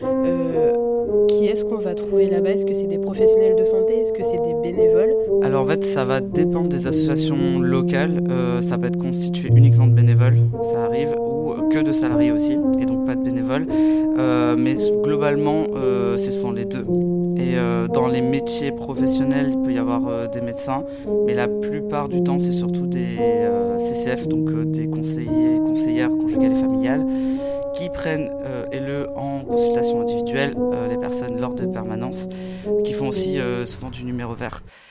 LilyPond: \new Staff \with { instrumentName = "tuba" } { \time 4/4 \tempo 4 = 57 c'8 ais8 gis4 g4 a4 | ais8 a8 g4 f8 dis8 f4~ | f4 ais,4 ais4 dis'8 d'8 | c'4 dis'4 gis4 g4 |
f4 ais4 c'4 cis'4 | gis4 f4 ais4 dis4 | dis'4 c'4 cis'2 | ais4 b4 fis4 gis8 fis8 | }